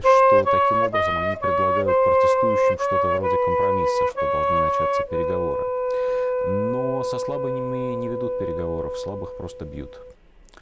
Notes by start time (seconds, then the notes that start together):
0.03 C5
0.43 C#5
0.91 D#5
1.40 C#5
1.84 C5
2.76 C#5
3.20 B4
4.14 C#5
5.06 B4